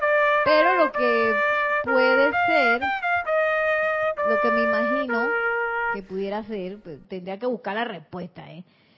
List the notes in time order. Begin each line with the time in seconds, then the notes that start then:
0.00 D5
0.45 C5
0.94 D5
1.86 A#4
2.32 F5
2.80 G5
3.01 F5
3.25 D#5
4.16 D5
5.08 A#4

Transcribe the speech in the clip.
pero lo que puede ser, lo que me imagino que pudiera ser, pues, tendría que buscar la respuesta, ¿eh?